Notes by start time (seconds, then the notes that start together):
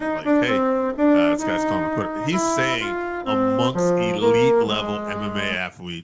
0.00 D#4
0.25 D4
0.47 C4
0.97 D4
1.38 D#4
2.31 E4
2.80 F4
3.25 C4
3.74 F3
4.20 A#3
4.65 G#3